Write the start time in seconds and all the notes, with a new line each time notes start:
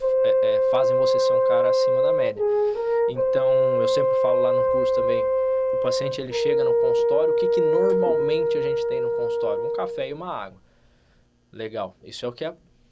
0.00 C5
2.36 G#4
2.75 A#4
3.16 C5
6.30 A#4